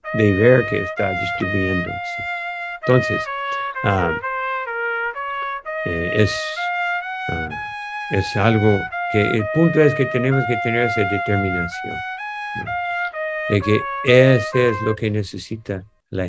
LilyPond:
\new Staff \with { instrumentName = "trumpet" } { \time 4/4 \tempo 4 = 128 dis''2 f''4 dis''4 | f''2 dis''4 cis''4 | c''8 ais'8 c''4 ais'4 cis''4 | dis''2 f''4 fis''4 |
gis''2 fis''4 f''4 | dis''2 f''2~ | f''4 fis''4 gis''4 f''4 | dis''4 cis''4 dis''4 c''4 | }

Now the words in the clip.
de ver que está distribuyendo. Sí. Entonces, ah, eh, es, ah, es algo que el punto es que tenemos que tener esa determinación, ¿no? De que ese es lo que necesita la